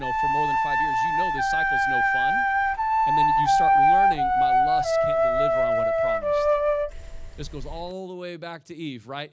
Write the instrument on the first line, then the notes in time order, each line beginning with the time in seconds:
flute
0.00 A5
1.37 G5
2.76 A5
3.45 G5
4.15 F#5
4.83 E5
6.21 D5